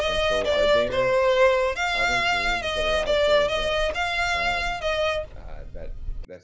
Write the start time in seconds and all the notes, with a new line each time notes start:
0.00 D#5
0.44 D5
0.91 C5
1.75 F5
2.62 D#5
3.06 D5
3.48 D#5
3.94 F5
4.80 D#5